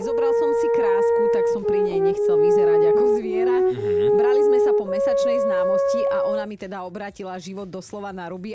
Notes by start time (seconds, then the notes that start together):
0.00 A#4
1.62 G#4
1.91 G4
2.13 G#4
3.21 F#4
3.76 G#4
4.85 C#5